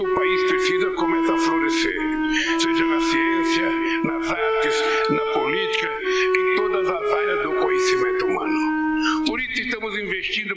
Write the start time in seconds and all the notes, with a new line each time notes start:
0.00 F#4
0.95 E4
1.93 D#4
2.43 E4
4.35 A4
6.01 F#4
6.97 G#4
7.46 F#4
8.40 D#4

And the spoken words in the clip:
o país precisa começam a florescer, seja na ciência, nas artes, na política, em todas as áreas do conhecimento humano. Por isso estamos investindo